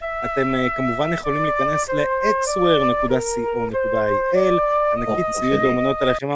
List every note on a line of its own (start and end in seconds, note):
0.01 1.23 E5
1.23 1.85 D5
1.87 2.46 C5
2.46 3.08 D5
3.08 3.70 A#4
3.73 4.34 C5
4.34 4.95 D5
4.95 6.19 D#5